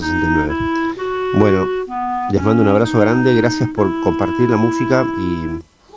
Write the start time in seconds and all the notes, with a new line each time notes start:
0.00 D#4
0.47 E4
0.96 F#4
1.87 B3
2.34 C#4
2.81 D#4
3.74 E4